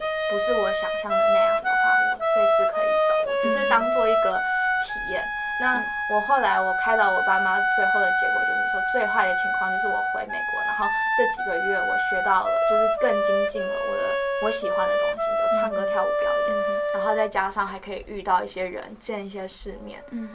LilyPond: \new Staff \with { instrumentName = "clarinet" } { \time 4/4 \tempo 4 = 111 dis''2 e''4 fis''4 | e''4 dis''4 cis''4 e''4 | fis''4 gis''2. | fis''1~ |
fis''2. gis''4 | a''4 fis''2 e''4 | d''4 cis''2 d''4 | e''4 d''2. | }